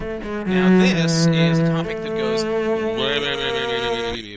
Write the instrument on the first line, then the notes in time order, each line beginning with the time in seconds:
cello
0.00 A3
0.23 G#3
0.46 F#3
0.93 E3
1.83 A3
3.22 A#3